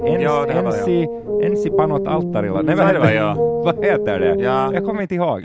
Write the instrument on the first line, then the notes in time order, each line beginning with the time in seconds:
tuba
0.00 A#3
1.27 G#3
1.70 G3
2.08 F3
2.50 D#3
3.35 A#3
3.75 G#3
4.18 G3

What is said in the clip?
Ens, Ja, det har det, ensi, ensi panot altarilla. Nej, vad, det var jag. vad heter det? Ja. Jag kommer inte ihåg.